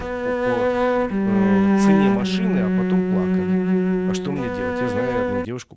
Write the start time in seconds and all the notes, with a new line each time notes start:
0.00 B3
1.10 G3
2.19 F#3
4.36 B3